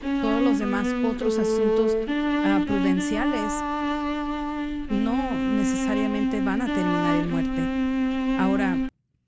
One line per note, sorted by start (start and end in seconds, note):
0.02 0.60 C#4
0.60 1.19 B3
1.20 2.07 A3
2.07 2.67 D4
2.67 2.96 C#4
2.96 4.88 D4
4.88 6.66 C4
6.66 7.25 D4
7.29 8.89 C4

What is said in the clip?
todos los demás otros asuntos ah, prudenciales no necesariamente van a terminar en muerte. Ahora,